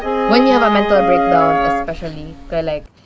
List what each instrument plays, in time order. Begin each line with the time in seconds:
0.00 bassoon C4, clarinet G#4, oboe D#5, flute G#5
0.48 bassoon G#3
0.92 bassoon C#4, flute F5
1.38 oboe C#5